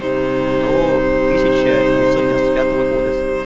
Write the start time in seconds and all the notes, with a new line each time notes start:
0.00 C3 G3 D#4 C5